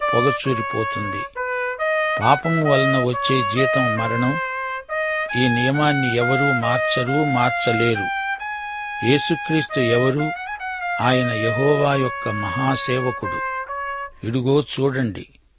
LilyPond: \new Staff \with { instrumentName = "trumpet" } { \time 4/4 \tempo 4 = 136 d''4 cis''2 b'4 | dis''4 fis''8 e''8 dis''4 cis''4 | dis''4 c''2 dis''4 | gis''4 fis''4 f''4 dis''4 |
f''2 g''4 gis''4~ | gis''2 dis''4 f''8 fis''16 gis''16 | fis''8 f''8 dis''2 cis''4~ | cis''2 c''4 cis''4 | }